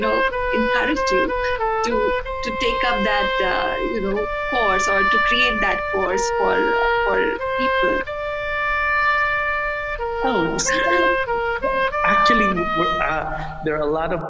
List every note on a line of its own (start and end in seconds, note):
0.00 0.31 C5
0.31 0.95 B4
0.95 1.27 C5
1.28 1.58 B4
1.58 1.89 A4
1.89 2.21 B4
2.24 4.15 C5
4.15 6.09 D5
6.10 7.39 A#4
7.39 8.03 C5
8.06 9.99 D5
9.99 10.63 A#4
10.65 11.26 C5
11.26 11.59 A#4
11.61 11.91 C5
11.91 12.55 D5
12.55 13.19 D#5